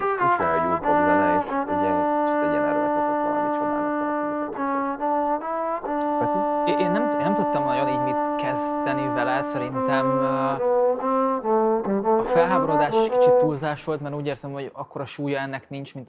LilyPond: \new Staff \with { instrumentName = "trombone" } { \time 4/4 \tempo 4 = 142 g'8 f'8 e'4 d'4. cis'8 | d'1~ | d'2~ d'8. cis'4 d'16~ | d'8. e'4 d'2~ d'16~ |
d'1~ | d'2. c'4~ | c'4 b4 c'4 a4 | g8 a8 b8 c'8 d'8 a8 b4 | }